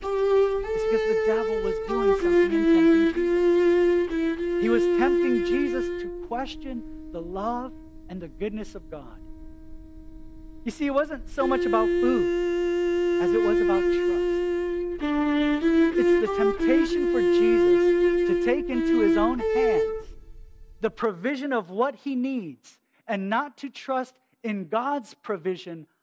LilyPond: \new Staff \with { instrumentName = "viola" } { \time 4/4 \tempo 4 = 96 g'4 a'2 g'8 f'8 | e'4 f'4. e'8 f'4~ | f'2 dis'2~ | dis'1~ |
dis'2~ dis'16 f'4.~ f'16~ | f'1 | d'4 e'8 f'8 g'8 e'8 f'4~ | f'2 e'4 a'4 | }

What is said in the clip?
It's because the devil was doing something in tempting Jesus. He was tempting Jesus to question the love and the goodness of God. You see, it wasn't so much about food as it was about trust. It's the temptation for Jesus to take into his own hands the provision of what he needs and not to trust in God's provision